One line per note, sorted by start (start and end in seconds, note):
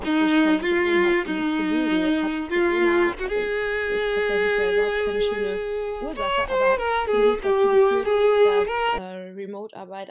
0.04 0.61 D#4
0.61 1.25 F4
1.25 2.50 D#4
2.50 3.13 F4
3.19 3.28 F#4
3.28 6.13 G#4
6.16 6.47 C#5
6.48 6.78 C5
6.78 7.07 A#4
7.07 7.38 G#4
7.42 8.04 G4
8.04 8.67 G#4
8.67 8.98 A#4